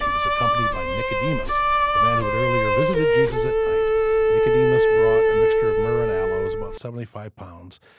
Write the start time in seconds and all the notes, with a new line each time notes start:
0.00 D5
0.73 C5
1.48 D5
2.21 C5
2.93 A#4
3.32 A4